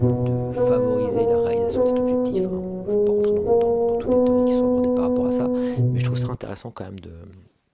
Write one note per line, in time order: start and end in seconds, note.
0.00 0.56 B2
0.56 1.13 B3
1.15 1.72 A#3
1.75 2.32 B3
2.32 2.86 F#3
2.86 3.44 G#3
3.46 4.03 A#3
4.06 5.76 B3
5.76 6.34 B2